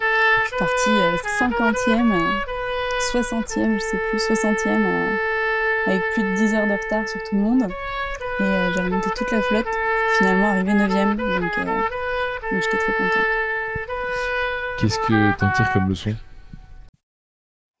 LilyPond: \new Staff \with { instrumentName = "oboe" } { \time 4/4 \tempo 4 = 121 a'4 b'4. gis'8 ais'8 b'8 | cis''4 b'2 a'4~ | a'1~ | a'2.~ a'8 cis''8~ |
cis''8 b'4. a'8 b'4 a'8~ | a'4. gis'8 a'8 b'8 gis'8 a'8 | b'4 a'2. | b'2 a'8 g'8 fis'4 | }